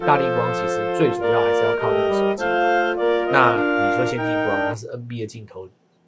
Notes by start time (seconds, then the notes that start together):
0.00 F3 F4 A4 C5
1.17 A#3 A#4 D5
1.77 A3 G4 D#5
2.08 G3
2.36 A3 F4 C5 F5
2.96 A#3 A#4 D5
3.26 C4 D#5
3.54 D4 F5
4.16 D#4 G5
4.47 D4